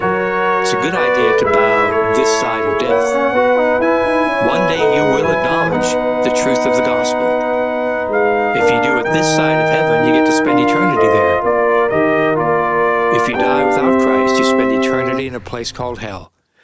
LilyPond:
<<
  \new Staff \with { instrumentName = "trumpet" } { \time 4/4 \tempo 4 = 126 cis''2 d''4 e''4 | cis''2 fis''2 | gis''2 fis''4 gis''4 | fis''1~ |
fis''4 f''2 g''4~ | g''2 f''4 dis''4 | d''4 dis''4 d''2 | g''8 f''8 e''2. | }
  \new Staff \with { instrumentName = "horn" } { \time 4/4 ais'2 b'2 | a'4. gis'8 cis''4 b'4~ | b'4 cis''4 b'2~ | b'1~ |
b'2 ais'2~ | ais'2. c''4 | ais'1 | g'1 | }
  \new Staff \with { instrumentName = "trombone" } { \time 4/4 fis'2. e'4~ | e'2~ e'8 cis'8 fis'8 dis'8 | e'2 dis'4 e'4 | dis'1~ |
dis'2 d'4 dis'4~ | dis'2 f'2~ | f'4 g'4 f'2 | d'4 c'2. | }
  \new Staff \with { instrumentName = "tuba" } { \time 4/4 fis2 b8 a8 gis4 | a2 ais4 b4 | e'8 dis'8 cis'8 b8 a8 gis8 fis8 e8 | b1~ |
b4 gis4 ais4 dis4~ | dis4 dis'4 d'4 a4 | ais4 dis4 ais2 | b4 c'2. | }
>>